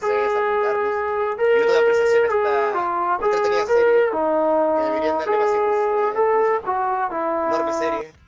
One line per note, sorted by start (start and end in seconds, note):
0.02 1.38 G#4
1.38 2.29 A#4
2.29 2.74 G#4
2.74 3.19 F4
3.21 3.67 G#4
3.67 4.12 A#4
4.12 5.25 D#4
5.25 6.14 G#4
6.14 6.60 A4
6.66 7.10 F#4
7.10 8.01 E4